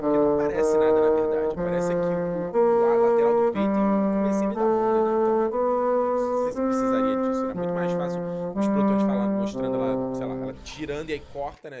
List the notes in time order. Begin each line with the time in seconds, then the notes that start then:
0.00 D3
0.53 D#3
1.55 F3
2.52 A#3
3.53 G3
4.54 A3
5.50 B3
6.54 C4
7.54 F3
8.53 G3
9.51 C3